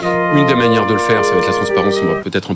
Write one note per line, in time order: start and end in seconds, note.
0.00 0.56 F3
0.00 1.68 F4
0.00 0.28 A#4
0.00 0.56 D#5
0.28 0.55 A4
0.55 1.13 A#3
0.55 2.22 A#4
0.55 1.94 D5
1.13 1.69 G#3
1.68 2.23 G3
1.68 2.23 G4
1.94 2.22 D#5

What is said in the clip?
Une des manières de le faire, ça va être la transparence, on va peut-être en